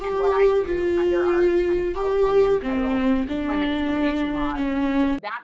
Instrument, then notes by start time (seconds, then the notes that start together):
viola
0.00 G4
0.66 F4
1.94 G4
2.62 C4
3.28 D4
4.55 C#4